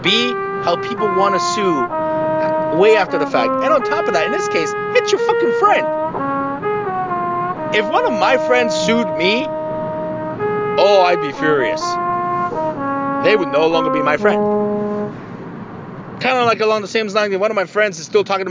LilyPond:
\new Staff \with { instrumentName = "trombone" } { \time 4/4 \tempo 4 = 127 g'2 f'2 | dis'2~ dis'8 cis'8 c'4 | gis'2. ais'4 | dis'4 cis'4 gis'8 fis'8 f'4 |
dis'1~ | dis'2 gis'2 | cis'8 dis'8 f'4. dis'8 cis'4~ | cis'4 c'4 gis2 | }